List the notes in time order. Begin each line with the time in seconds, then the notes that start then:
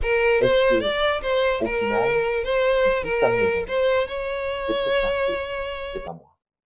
0.02 A#4
0.41 C5
0.80 D5
1.21 C5
1.65 A#4
2.44 C5
3.03 A#4
3.68 C5
4.07 C#5